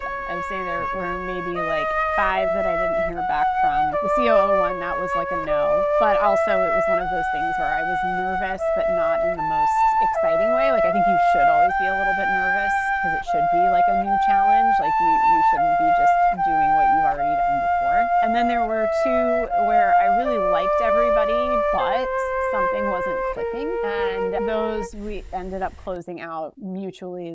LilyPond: \new Staff \with { instrumentName = "flute" } { \time 4/4 \tempo 4 = 77 cis''2 dis''4 e''4 | fis''4 d''4 cis''4 d''4 | e''4 fis''2 e''4 | a''4 e''4 f''4 g''4~ |
g''4 f''4 g''4 a''4 | f''4 g''4 f''2 | e''4 f''4 d''2 | c''2 ais'2 | }